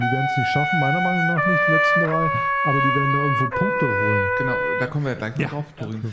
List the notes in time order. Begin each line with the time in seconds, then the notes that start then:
0.00 F#5
1.37 D5
2.11 C#5
3.51 B4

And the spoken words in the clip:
Die werden es nicht schaffen, meiner Meinung nach nicht, die letzten drei, aber die werden da irgendwo Punkte holen. Genau, da kommen wir gleich noch Ja. drauf. Doreen.